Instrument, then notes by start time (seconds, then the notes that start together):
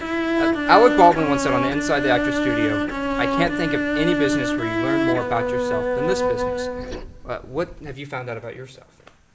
cello
0.00 E4
0.54 D4
1.14 C#4
1.73 D4
2.90 C#4
3.47 D4
4.58 E4
5.18 B3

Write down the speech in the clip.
Uh, Alec Baldwin once said on the Inside the Actor Studio, "I can't think of any business where you learn more about yourself than this business." Uh, what have you found out about yourself